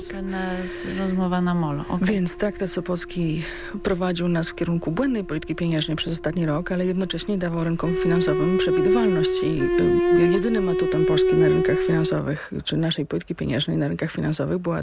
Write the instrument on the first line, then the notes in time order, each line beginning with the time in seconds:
viola
0.00 F4
7.83 F#4
9.57 F4
10.42 F#4